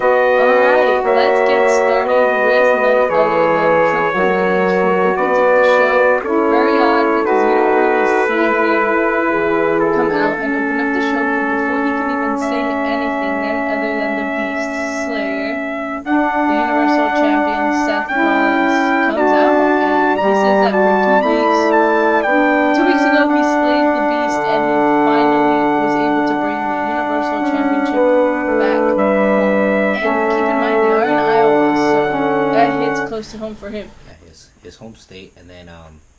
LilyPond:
<<
  \new Staff \with { instrumentName = "trumpet" } { \time 4/4 \tempo 4 = 58 dis''4 e''4 dis''4 cis''4~ | cis''4 d''4 cis''4 b'4~ | b'4. a'2~ a'8 | e''2.~ e''8 fis''8~ |
fis''4. g''4 a''4 ais''8 | a''8 b''8 a''8 g''4 fis''4.~ | fis''1 | e''2 fis''2 | }
  \new Staff \with { instrumentName = "horn" } { \time 4/4 b'4 cis''4 b'2 | ais'4 b'4 a'2~ | a'4 gis'4 a'2~ | a'1~ |
a'2~ a'8 d''4.~ | d''2~ d''8 a'4.~ | a'2. b'4~ | b'4 a'2. | }
  \new Staff \with { instrumentName = "saxophone" } { \time 4/4 fis'2. gis'4 | fis'2 e'4 fis'4 | e'4.~ e'16 d'16 cis'2~ | cis'2.~ cis'8 d'8~ |
d'4. e'4 fis'4 g'8 | fis'8 e'4 d'2~ d'8~ | d'1~ | d'4 cis'4 d'4 cis'4 | }
  \new Staff \with { instrumentName = "bassoon" } { \time 4/4 b4 ais4 b4 e4 | fis4 b4 cis'4 dis'4 | e'4 e4 a2~ | a2.~ a8 d'8~ |
d'4. cis'4 d'4 g8~ | g8 a4 b8 cis'8 d'4 d8~ | d4. d'4 cis'8 b8 a8 | g4 a4 d2 | }
>>